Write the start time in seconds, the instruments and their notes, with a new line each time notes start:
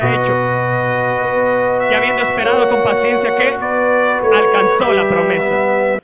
0.00 tuba B2, trombone F#4, horn B4, trumpet D#5
1.21 tuba B3
1.79 trumpet E5
2.39 tuba A#3, horn C#5, trumpet F#5
3.59 tuba B3, horn B4, trumpet D5
4.22 tuba A3, trumpet C#5
4.79 tuba G3, trombone G4, trumpet E5
5.38 trombone B3